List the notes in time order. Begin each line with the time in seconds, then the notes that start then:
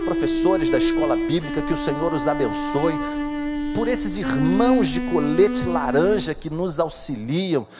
0.00 E4
1.41 D4
4.21 C4
4.90 B3